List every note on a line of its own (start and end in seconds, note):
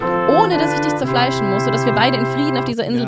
0.00 0.25 F3
0.00 0.50 C4
0.00 1.05 F4
0.00 0.50 A4
0.27 0.52 E3
0.50 1.02 D3
0.50 1.02 D4
0.50 1.02 B4
1.02 2.71 C3
1.02 2.72 E4
1.02 2.73 G4
1.02 2.73 C5